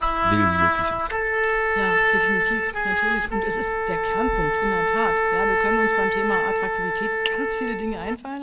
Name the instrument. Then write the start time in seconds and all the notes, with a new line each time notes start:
oboe
0.00 E4
1.10 A4
2.73 G#4
3.30 A4